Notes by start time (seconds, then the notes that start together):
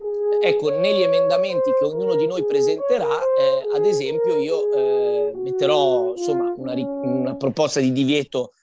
0.00 G#4
0.64 C#5
1.48 C5
1.91 A#4
2.35 G#4
2.77 C#5
2.99 A#4
3.18 C5
3.61 G#4
4.04 A#4
4.47 G#4
5.33 F#4
6.15 F4
6.60 C#4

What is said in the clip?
Ecco, negli emendamenti che ognuno di noi presenterà, eh, ad esempio, io eh, metterò insomma una, una proposta di divieto